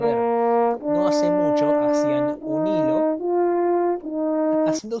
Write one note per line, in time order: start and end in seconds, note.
0.00 0.79 A#3
0.80 2.40 D4
2.41 3.19 D#4
3.19 3.99 F4
4.03 4.79 D#4